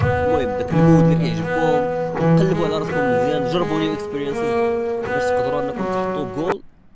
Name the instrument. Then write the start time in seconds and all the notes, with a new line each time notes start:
double bass
0.00 B3
0.70 E3
1.43 B3
2.19 E3
2.52 G#3
2.90 B3
3.59 G#3
4.32 A#3
5.06 B3
5.76 F#3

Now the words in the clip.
المهم داك ال mood اللي Yeah. كيعجبكم. قلبوا على راسكم مزيان جربوا new experiences باش تقدروا أنكم تحطوا جول